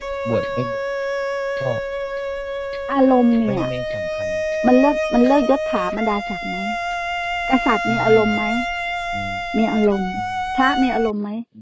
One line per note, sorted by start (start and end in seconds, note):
0.00 3.56 C#5
3.56 5.96 D#5
5.97 9.87 F5
9.91 11.11 F#5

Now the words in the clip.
บวชไม่บวชก็อารมณ์ไม่เนี่ย ไม่สำคัญมันเลิกมันเลิกยศถาบรรดาศักดิ์ไหมกษัตริย์มีอารมณ์ไหมมีมีอารมณ์มีพระมีอารมณ์ไหม